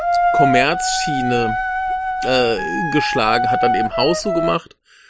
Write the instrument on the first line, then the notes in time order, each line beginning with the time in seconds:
flute
0.00 F5
0.69 F#5
2.55 G#5
3.24 F#5
3.90 E5
4.04 D#5
4.23 E5